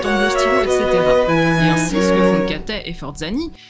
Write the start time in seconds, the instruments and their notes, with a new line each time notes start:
0.00 cello A#3, viola F#4, violin C#5 F#5
0.35 violin E5
0.65 cello B3, violin B4 D#5
1.27 cello E3, viola E4, violin G#5
1.58 viola D#4
1.89 cello F#3, viola C#4, violin A#4 C#5